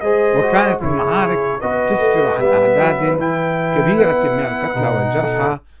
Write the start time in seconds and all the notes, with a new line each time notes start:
0.00 G#3 G#4 C5 D#5
0.42 F#4
0.80 C#3 E4 G#4 C#5
1.60 B3 F#4 B4 D#5
1.98 A3
2.38 G3 B3 E5
2.80 F#3
3.17 E3 E4 G5
3.96 B3 F#5
4.74 B2 D#4
5.19 A4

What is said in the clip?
وكانت المعارك تسفر عن أعداد كبيرة من القتلى والجرحى